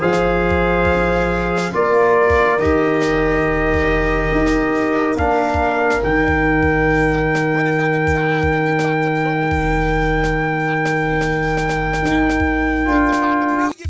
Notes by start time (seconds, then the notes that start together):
0.00 F3 G#4 C5 F5
1.72 A#3 F4 A#4 D5
2.58 D#3 G4 D#5
4.31 D#4
5.15 A#3 D4 F5
6.01 D#3 D#4 G5
12.02 D#4
12.85 D4 F4